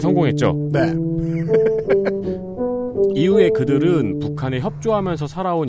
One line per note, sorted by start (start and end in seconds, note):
0.00 0.73 D3
0.74 1.47 E3
1.47 1.83 A3
1.86 2.23 G3
2.24 2.56 F#3
2.56 2.93 B3
2.95 3.30 G3
3.30 3.65 A3
3.65 4.38 D3